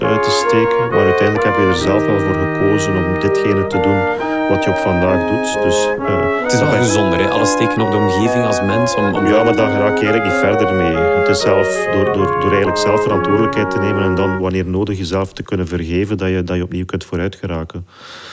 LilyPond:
<<
  \new Staff \with { instrumentName = "trumpet" } { \time 4/4 \tempo 4 = 133 cis''2 dis''4 d''4 | dis''1~ | dis''16 f''4 g''2 gis''8.~ | gis''4~ gis''16 e''4 fis''4 gis''8.~ |
gis''4~ gis''16 ais''4 gis''4.~ gis''16~ | gis''16 fis''2 f''4 fis''8.~ | fis''16 f''4 dis''4.~ dis''16 cis''4 | c''4 cis''4 ais'2 | }
  \new Staff \with { instrumentName = "horn" } { \time 4/4 gis'4 ais'4 c''4 ais'4~ | ais'1~ | ais'2.~ ais'16 gis'8.~ | gis'16 c''4 gis'4 b'4.~ b'16~ |
b'4~ b'16 ais'4 dis''4 cis''8 b'16~ | b'16 ais'4 gis'4. cis''4~ cis''16~ | cis''2~ cis''16 c''8. gis'4~ | gis'2 fis'2 | }
  \new Staff \with { instrumentName = "trombone" } { \time 4/4 f'2 fis'4 f'4 | g'1~ | g'16 d'4 dis'2~ dis'8.~ | dis'4~ dis'16 cis'4 dis'4 e'8.~ |
e'16 f'4 fis'2 f'8.~ | f'16 fis'4 dis'4 gis'4 fis'8.~ | fis'16 gis'4 ais'8. gis'8. fis'16 f'4 | dis'4 cis'2. | }
  \new Staff \with { instrumentName = "tuba" } { \time 4/4 cis'4 ais4 a4 ais4 | dis2.~ dis16 g8.~ | g16 ais4 dis'4 cis'4 c'8.~ | c'16 gis4 cis'4 b4 e'8.~ |
e'16 d'4 cis'4 b4 cis'8.~ | cis'16 dis'4 c'4 cis'8 c'8 ais8.~ | ais16 gis4 fis4 gis8. cis4 | gis4 f8 cis8 fis2 | }
>>